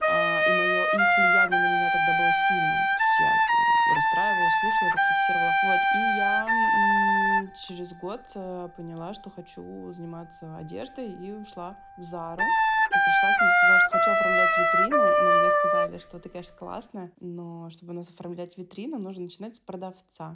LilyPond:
\new Staff \with { instrumentName = "trumpet" } { \time 4/4 \tempo 4 = 121 dis''2 f''4 g''4~ | g''2 a''4 ais''4 | a''2 g''2~ | g''4 a''2 g''4~ |
g''1~ | g''1~ | g''4 a''4 g''4 f''4 | e''2 d''2 | }